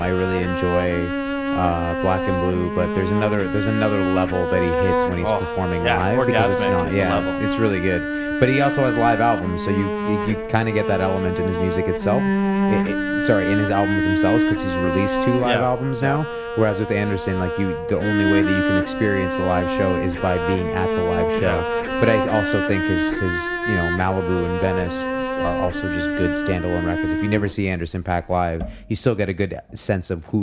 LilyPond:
\new Staff \with { instrumentName = "cello" } { \time 4/4 \tempo 4 = 70 ais8 c'8 cis'4 c'4 gis4 | cis'4 b4 ais4 b4 | cis'4 d'2 gis4 | a2 g4 d'4 |
dis'4 c'4 ais2~ | ais4 dis'8 d'8 c'4. ais8 | a4 ais8 c'8 d'8 dis'8 f'4 | ais4 c'4 d'4 dis'4 | }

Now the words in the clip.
I really enjoy uh, Black and Blue, but there's another there's another level that he hits when he's Oh, performing yeah, live because it's not yeah level. it's really good. But he also has live albums, so you you kind of get that element in his music itself. It, it, sorry, in his albums themselves, because he's released two live Yeah, albums now. Whereas with Anderson, like you, the only way that you can experience the live show is by being at the live show. Yeah. But I also think his his you know Malibu and Venice are also just good standalone records. If you never see Anderson Paak live, you still get a good sense of who